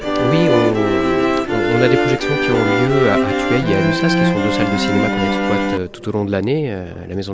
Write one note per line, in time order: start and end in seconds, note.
0.00 0.72 B3
0.00 0.73 D4
0.00 0.38 G4
0.00 0.72 D5
0.38 0.74 F4
0.72 1.45 C4
0.72 1.45 E4
0.72 1.46 G4
0.72 1.46 E5
1.45 2.17 D4
1.45 2.18 F4
1.45 2.20 A4
1.45 2.20 F5
2.18 2.88 B3
2.18 2.91 D4
2.18 3.63 G4
2.18 2.54 G5
2.54 2.88 F5
2.88 3.60 C4
2.88 3.24 C4
2.88 3.24 E5
3.24 3.61 D4
3.24 3.65 F5
3.60 3.96 E3
3.60 5.08 C5
3.60 4.36 G5
3.66 4.35 E4
4.01 4.36 F3
4.35 5.77 G3
4.35 4.71 D4
4.35 5.77 F5
4.71 5.07 C4
5.07 5.77 D4
5.07 5.77 B4